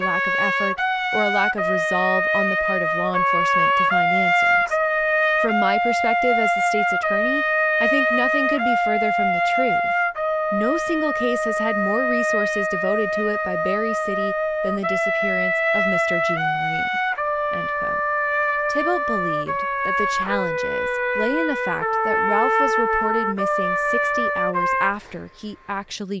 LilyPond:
\new Staff \with { instrumentName = "trumpet" } { \time 4/4 \tempo 4 = 77 cis''4 fis''4 dis''2 | cis''4 f''4 dis''4 f''4~ | f''4 dis''2 f''4~ | f''4 dis''2.~ |
dis''2. e''4~ | e''4 fis''4 d''2~ | d''4 cis''4 b'2 | a'2 d''4. c''8 | }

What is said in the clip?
lack of effort or a lack of resolve on the part of law enforcement to find answers. From my perspective as the state's attorney, I think nothing could be further from the truth. No single case has had more resources devoted to it by Barre City than the disappearance of Mr. Jean Marie. End quote. Thibault believed that the challenges lay in the fact that Ralph was reported missing 60 hours after he actually